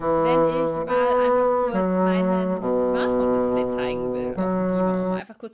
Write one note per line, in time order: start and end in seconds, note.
0.00 0.85 E3
0.87 1.72 B3
1.72 2.59 F#3
2.60 4.34 B2
4.36 5.20 F#3